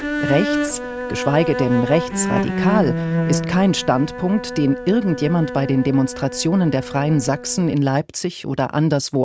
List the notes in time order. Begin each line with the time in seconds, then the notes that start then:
0.00 D4
0.69 B3
2.10 G3
2.46 F#3
2.84 E3
3.51 B3